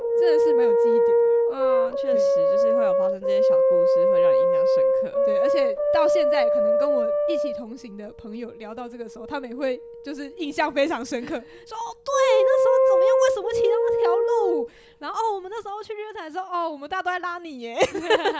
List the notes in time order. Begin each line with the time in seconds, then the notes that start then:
0.00 A#4
1.57 C5
1.91 C#5
3.21 C5
5.12 C#5
5.76 D5
7.67 A#4
12.10 C5
13.42 A#4